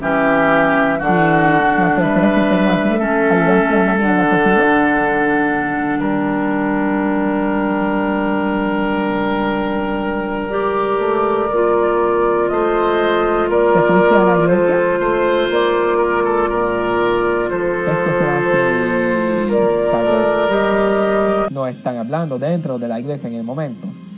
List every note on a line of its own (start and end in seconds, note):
0.00 1.00 E3
0.00 1.00 C#4
0.00 0.98 G4
0.00 0.99 E5
0.98 2.00 D3
0.98 2.98 D4
0.98 1.98 F#4
0.98 1.99 F#5
1.99 3.00 G3
1.99 2.99 B4
1.99 3.99 E5
2.98 3.98 A3
2.98 3.98 C#4
2.98 5.99 A4
3.98 5.98 D3
3.98 10.49 D4
3.98 5.99 F#5
5.99 10.98 G3
5.99 12.49 A#4
5.99 10.49 G5
10.49 11.49 G4
10.49 12.48 D5
10.98 11.48 A3
11.51 12.50 A#3
11.51 20.49 F4
12.48 13.48 A3
12.48 13.49 C5
12.48 13.48 D#5
13.48 14.48 A#3
13.48 14.48 A#4
13.48 14.47 D5
14.47 14.99 F3
14.47 14.98 A4
14.47 15.47 C5
14.99 15.49 A3
14.99 15.97 C5
15.49 16.49 A#3
15.49 17.50 D5
15.97 16.23 A#4
16.24 16.49 A4
16.49 17.50 A#2
16.49 17.49 A#4
17.50 19.48 F3
17.50 19.47 A4
17.50 19.50 C5
19.47 19.98 A#3
19.47 21.47 A#4
19.47 20.51 D5
20.04 20.48 A3
20.48 21.48 G3
20.48 21.48 G4
20.48 21.48 D#5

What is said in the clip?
Y la tercera que tengo aquí es, ¿ayudaste a mami en la cocina? ¿Te fuiste a la iglesia? Esto será si tal vez no están hablando dentro de la iglesia en el momento,